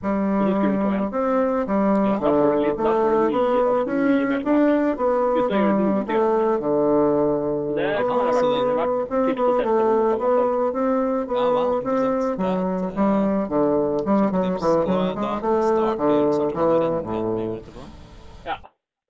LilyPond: \new Staff \with { instrumentName = "bassoon" } { \time 4/4 \tempo 4 = 109 g2 c'4 g4 | d4 a4 b4 cis'4 | d'4 b4 g4 a4 | d2~ d8 b4.~ |
b8 c'8 b8 a4 b4 c'8~ | c'8 b4 c'4 fis4 g8~ | g8 d4 g8 fis8 e8 fis8 gis8 | a4 d4 e4 a,4 | }